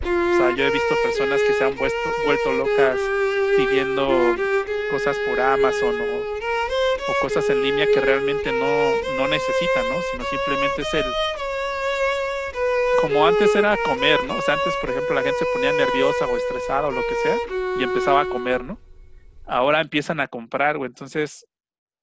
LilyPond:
\new Staff \with { instrumentName = "violin" } { \time 4/4 \tempo 4 = 103 f'4 ais'4 gis'4 ais'4~ | ais'8 gis'8 g'2 f'8 g'8 | gis'2. ais'8 c''8 | cis''8 gis'2 ais'4 c''8~ |
c''4. cis''4 dis''4 cis''8~ | cis''4. b'4 gis'4 ais'8 | b'8 cis''4 b'2~ b'8~ | b'4 ais'4 fis'2 | }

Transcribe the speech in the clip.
O sea, yo he visto personas que se han vuelto, locas pidiendo cosas por Amazon o, o cosas en línea que realmente no, no necesitan, ¿no? Sino simplemente es el, como antes era comer, ¿no? O sea, antes, por ejemplo, la gente se ponía nerviosa o estresada o lo que sea y empezaba a comer, ¿no? Ahora empiezan a comprar, o entonces,